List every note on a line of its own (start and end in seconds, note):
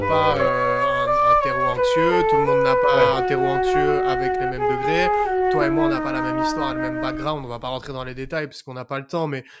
0.00 0.35 B4
0.37 1.06 C#5
1.06 1.40 D5
1.40 1.75 C#5
1.76 2.10 B4
2.10 2.45 A4
2.45 3.13 B4
3.13 4.53 F#4
4.57 5.25 G#4
5.25 5.60 F#4
5.60 5.93 E4
5.93 7.33 D#4